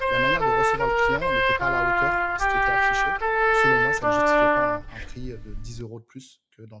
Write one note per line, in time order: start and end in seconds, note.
0.00 0.40 C5
0.40 0.78 A4
0.78 1.18 A#4
1.21 1.59 C5
1.59 2.39 F4
2.39 3.19 G4
3.20 4.00 A4
4.01 4.81 D4